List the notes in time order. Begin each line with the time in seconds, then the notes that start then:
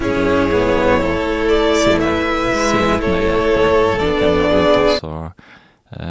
0.00 C#4 E4 G#4 C#5
0.51 B3
1.00 A3 A4
1.48 D5
2.00 B4 E5
2.52 G#3
2.99 A3 A4 C#5
3.99 B3 D4 D5
4.49 G#4